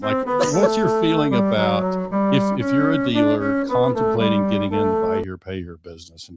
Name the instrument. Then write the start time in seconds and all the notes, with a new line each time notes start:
bassoon
0.02 C4
0.25 B3
0.52 A3
1.29 G3
1.56 F#3
2.10 G3
2.58 C#4
3.13 D4
3.39 C#4
3.68 B3
3.94 A3
4.18 G3
4.70 A3